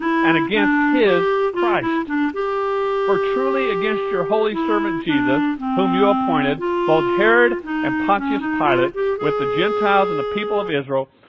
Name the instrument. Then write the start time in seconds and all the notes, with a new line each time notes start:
clarinet
0.00 E4
0.53 D4
1.03 G4
1.53 F4
1.79 E4
2.06 D4
2.33 G4
4.51 E4
5.05 D4
5.57 C4
6.58 F4
7.62 D#4
8.15 C#4
8.39 D#4
8.63 F4
8.94 G4
9.17 G#4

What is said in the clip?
and against his Christ. For truly against your holy servant Jesus, whom you appointed, both Herod and Pontius Pilate, with the Gentiles and the people of Israel,